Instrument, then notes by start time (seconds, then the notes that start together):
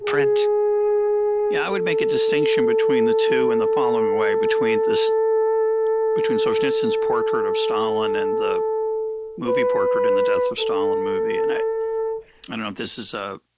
horn
0.00 G#4
1.67 A4
9.44 B4
10.57 A4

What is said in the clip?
print. Yeah, I would make a distinction between the two in the following way: between this, between Solzhenitsyn's portrait of Stalin and the movie portrait in the Death of Stalin movie. And I, I don't know if this is uh,